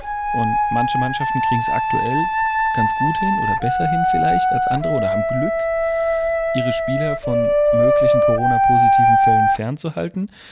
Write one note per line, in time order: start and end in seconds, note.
0.00 1.18 G#5
1.18 3.58 A5
3.59 4.79 F#5
4.80 7.20 E5
7.23 8.37 D5
8.37 9.57 G5